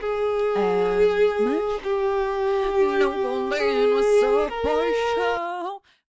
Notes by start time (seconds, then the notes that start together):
0.00 G#4
1.83 G4
3.58 G#4
4.49 A#4